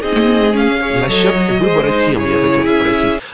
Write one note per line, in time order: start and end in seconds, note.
0.00 0.54 C4
0.00 0.52 D#4
0.00 0.79 G#4
0.00 0.55 D#5
0.52 0.79 C#4
0.52 1.07 C#4
0.52 1.08 F5
0.79 1.07 G#4
0.79 1.60 C#5
1.07 1.61 F#3
1.07 1.35 A4
1.07 2.15 D#5
1.37 1.60 F#4
1.60 2.15 G#3
1.60 1.86 G#4
1.60 2.13 C5
1.87 2.14 D#4
2.13 2.66 C#3
2.13 3.19 E4
2.13 3.19 G#4
2.13 2.65 C#5
2.65 3.19 C#4
2.65 3.18 E5